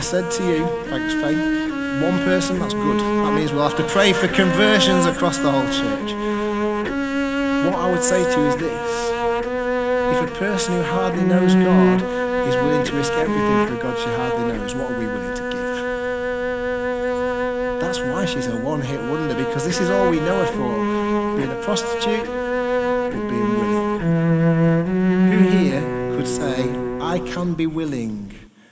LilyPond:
\new Staff \with { instrumentName = "cello" } { \time 4/4 \tempo 4 = 70 ais4 dis'4 cis'4 gis4 | ais4 c'4 cis'4 gis4 | cis'4 b4 ais4 b4 | ais4 fis4 b4 ais8 gis8 |
ais4 b2.~ | b2 ais4 b8 ais8 | gis4 ais4 b4 gis4 | e4 fis4 b,2 | }